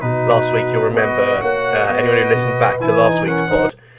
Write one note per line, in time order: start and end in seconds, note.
0.00 0.92 B2
0.00 0.94 D#4
0.00 0.94 F#4
0.00 0.92 B4
0.92 1.38 B3
0.92 2.80 F#4
0.92 1.39 B4
0.92 1.40 D#5
1.39 1.87 A#3
1.39 1.85 C#5
1.39 1.87 F#5
1.87 2.33 B3
1.87 3.24 B4
1.87 2.79 D#5
2.33 2.79 B2
2.80 3.49 E3
2.80 3.03 E4
2.80 3.26 G#5
3.03 3.26 D#4
3.24 3.49 C#4
3.24 3.46 A#4
3.24 3.69 F#5
3.46 3.69 D#3
3.46 3.69 D#4
3.46 3.69 C5